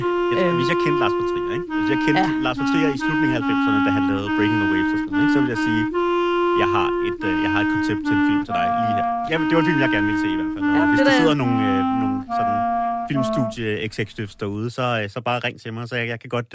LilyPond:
\new Staff \with { instrumentName = "clarinet" } { \time 4/4 \tempo 4 = 142 f'1 | dis'2 cis'4 dis'4 | cis'2 dis'2 | d'4 dis'4 f'2~ |
f'4 dis'2 d'4 | ais2 dis'2~ | dis'4 d'2 c'4~ | c'4 ais2 a4 | }